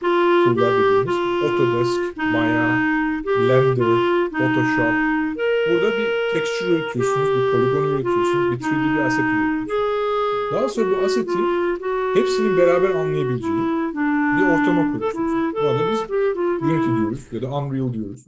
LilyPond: \new Staff \with { instrumentName = "clarinet" } { \time 4/4 \tempo 4 = 112 f'4 g'4 f'2 | dis'2 g'4 f'4 | dis'2 ais'2~ | ais'4 g'2 f'4 |
dis'2 gis'2 | fis'4 f'4 fis'2~ | fis'4 e'4 d'2 | a'16 e'8. a'4 g'8 f'8 e'4 | }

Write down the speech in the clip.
tool'lar dediğimiz Autodesk, Maya, Blender, Photoshop. Burada bir texture üretiyorsunuz, bir poligon üretiyorsunuz, bir 3D bir asset üretiyorsunuz. Daha sonra bu aseti hepsinin beraber anlayabileceği bir ortama koyuyorsunuz. Buna da biz Unity diyoruz ya da Unreal diyoruz.